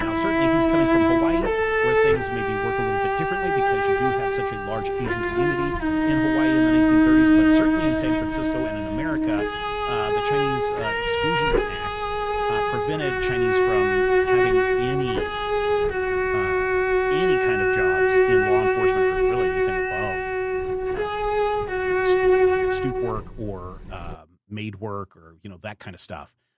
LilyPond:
\new Staff \with { instrumentName = "cello" } { \time 4/4 \tempo 4 = 83 e'2 a'4 g'4~ | g'2. f'4 | dis'1~ | dis'4 gis'2 ais'4 |
gis'2 fis'2~ | fis'4 gis'4 fis'2~ | fis'1~ | fis'4 gis'4 fis'2 | }